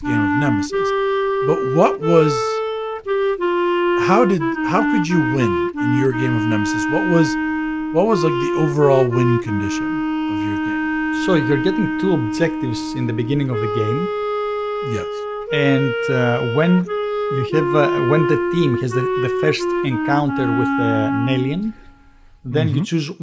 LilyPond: \new Staff \with { instrumentName = "clarinet" } { \time 4/4 \tempo 4 = 89 d'4 g'2 a'4~ | a'8 g'8 f'4. e'16 dis'16 d'8 dis'8 | f'8 d'8 dis'2. | f'4 fis'8 f'8 dis'2~ |
dis'1 | gis'2. ais'4~ | ais'4 gis'4 f'2 | fis'4 f'8 dis'8 cis'2 | }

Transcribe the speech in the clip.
game of Nemesis, but what was, how did, how could you win in your game of Nemesis? What was, what was like the overall win condition of your game? So you're getting two objectives in the beginning of the game, Yes. and uh, when you have uh, when the team has the, the first encounter with uh, an alien, Then you choose